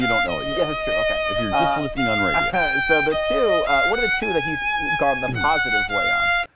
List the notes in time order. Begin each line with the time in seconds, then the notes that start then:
0.00 F5
0.27 D#5
1.96 F5
2.53 G5
3.11 D#5
3.66 F5
3.93 F#5
4.21 G#5
5.34 F#5
5.89 F5